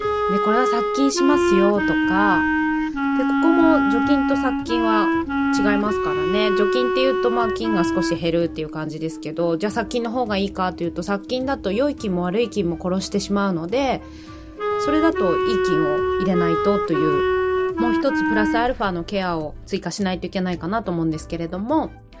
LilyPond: \new Staff \with { instrumentName = "clarinet" } { \time 4/4 \tempo 4 = 103 gis'2 f'4 dis'4~ | dis'4 cis'2. | e'4 cis'4 fis'2~ | fis'4 e'4 dis'2~ |
dis'1~ | dis'1~ | dis'4 gis'4 fis'2 | gis'4 fis'4. e'8 dis'4 | }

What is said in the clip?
で、これは殺菌しますよとか、で、ここも除菌と殺菌は違いますからね。除菌って言うと、まあ、菌が少し減るっていう感じですけど、じゃあ殺菌の方がいいかというと、殺菌だと良い菌も悪い菌も殺してしまうので、それだといい菌を入れないとという、もう一つプラスアルファのケアを追加しないといけないかなと思うんですけれども、